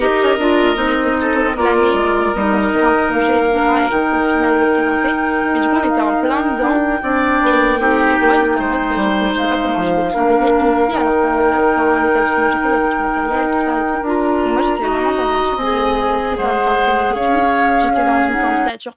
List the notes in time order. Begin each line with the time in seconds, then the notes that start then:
0.00 D#4 G4 A#4 D#5
0.38 D4 F4
0.75 C4 D#4
1.20 A4
1.56 A#3 F4 A#4 D5
1.93 G#3
2.33 G3 D#4 D#5
2.73 D#3
3.12 A#3 F5
3.50 D4
3.89 D#3 D#4 G5
5.43 D#4
5.88 F5
6.21 G5
6.60 D4
7.02 C4 D4 D5
7.41 B3
7.78 C4 D#4 G4
8.19 A#3
8.59 G#3 C5
8.95 G3
9.35 G#3 F5
9.75 F3
10.12 A#3 D4 A#4
10.89 D#3 D#4 G5
13.27 D#4
14.01 D4 F4 A#5
14.79 D#4 F#4 D#5
15.56 C4 G#5
15.62 G#4
16.37 G#3 C5 F#5
17.13 C#4 C#5 F5
17.93 C#4 G#4
18.29 D#4 F#5